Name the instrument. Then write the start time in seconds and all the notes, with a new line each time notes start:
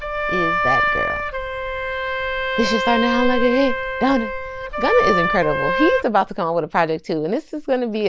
oboe
0.00 D5
1.32 C5
4.72 D5
5.40 C5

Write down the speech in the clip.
is that girl this is starting to sound like a hit don't it Gunna is incredible. He's about to come out with a project too, and this is going to be